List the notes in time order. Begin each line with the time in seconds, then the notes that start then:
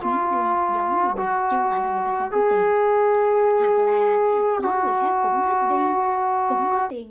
0.00 F4
1.16 F#4
2.31 G#4
4.62 F#4